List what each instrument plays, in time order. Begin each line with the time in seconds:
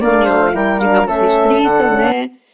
0.00 bassoon A#3, horn D4, flute D5, clarinet F5
0.24 bassoon A3, flute C5
0.52 bassoon G3, horn E4, flute A#4, clarinet G5
0.78 horn D4, clarinet F5
1.05 bassoon A3, horn C#4, flute A4, clarinet E5
1.60 bassoon D3, horn D4, clarinet F#5
1.88 horn C#4